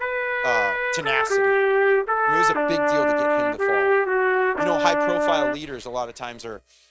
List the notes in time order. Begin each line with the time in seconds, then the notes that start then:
0.00 B4
1.04 A4
1.30 G4
2.07 A4
2.55 D4
3.58 G4
4.06 F#4
4.58 D4